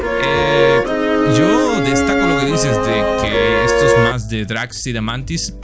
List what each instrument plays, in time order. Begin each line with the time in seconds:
0.00 bassoon A#3, cello F4, horn A#4, violin C#5
0.82 bassoon C4, cello D#4, horn G#4, violin D#5
1.67 cello C#4, bassoon C#4, violin F5
2.47 bassoon G#3, cello C4, violin D#5
3.31 bassoon A#3, cello F4, horn A#4, violin C#5